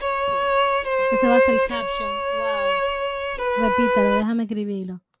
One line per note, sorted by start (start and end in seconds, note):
0.00 0.84 C#5
0.84 1.68 C5
1.69 3.38 C#5
3.38 4.22 B4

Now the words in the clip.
Sí. es Ese va a ser el caption, wow. Repítalo, déjame escribirlo.